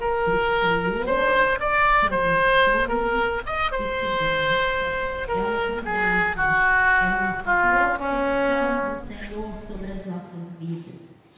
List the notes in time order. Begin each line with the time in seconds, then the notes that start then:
0.00 A#4
1.05 C5
1.60 D5
2.10 C5
2.88 A#4
3.46 D#5
3.71 C5
5.28 A#4
5.85 G#4
6.36 F#4
7.45 F4
7.98 C#4